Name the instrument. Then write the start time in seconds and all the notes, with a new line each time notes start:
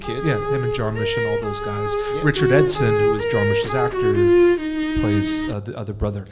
viola
0.03 G#4
0.95 A#4
1.42 G#4
2.35 F#4
2.74 G#4
3.19 A#4
3.67 G#4
3.91 F#4
4.14 F4
4.57 D#4